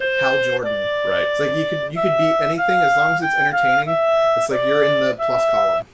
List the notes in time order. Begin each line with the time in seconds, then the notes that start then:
0.00 C5
0.62 D5
1.95 E5
2.56 F5
3.21 G5
3.52 F5
3.85 E5
4.50 D5
5.18 E5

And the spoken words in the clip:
Hal Jordan? Right. It's like you could you could be anything as long as it's entertaining. It's like you're in the plus column.